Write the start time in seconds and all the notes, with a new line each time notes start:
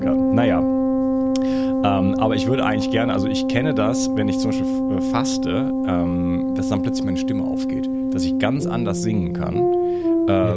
0.00 C4
8.60 F3
9.53 F4
10.00 E4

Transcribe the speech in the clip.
kann. Naja, ähm, aber ich würde eigentlich gerne, also ich kenne das, wenn ich zum Beispiel äh, faste, ähm, dass dann plötzlich meine Stimme aufgeht, dass ich ganz anders singen kann. Äh,